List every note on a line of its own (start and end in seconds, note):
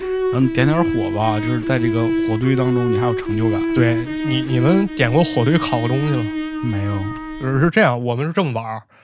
0.00 0.40 F#4
0.41 1.20 E4
1.20 1.61 D#4
1.63 2.41 E4
2.41 3.22 F#4
3.25 4.05 E4
4.05 4.45 D#4
4.48 4.86 E4
4.86 7.69 D#4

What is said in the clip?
后你点点火吧，就是在这个火堆当中，你还有成就感。对你，你们点过火堆烤过东西吗？没有，是这样，我们是这么玩